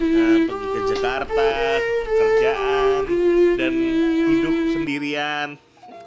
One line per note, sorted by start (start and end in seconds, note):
0.00 0.49 E4
0.49 1.26 G4
1.29 1.55 A4
1.55 2.06 A#4
2.06 2.54 A4
2.54 3.06 G4
3.07 3.59 F4
3.59 4.87 E4